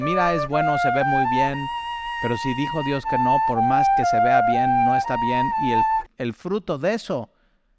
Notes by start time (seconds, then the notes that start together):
0.00 D5
0.51 F5
0.99 G5
1.24 A5
1.52 A#5
3.03 A5
3.55 G5
4.02 F5
4.52 G5
5.03 A#5
5.52 A5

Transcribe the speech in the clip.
Mira, es bueno, se ve muy bien. Pero si dijo Dios que no, por más que se vea bien, no está bien. Y el, fruto de eso